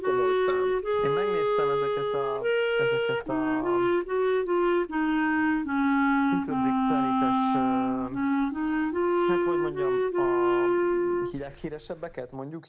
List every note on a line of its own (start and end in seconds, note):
0.00 0.81 F#4
0.82 2.40 G#4
2.40 3.21 A#4
3.26 3.62 D#4
3.62 4.02 F4
4.05 4.44 F#4
4.44 4.85 F4
4.89 5.64 D#4
5.64 6.45 C#4
6.46 8.09 C4
8.10 8.51 C#4
8.51 8.91 D#4
8.91 9.72 F4
9.72 10.11 F#4
10.11 11.33 F4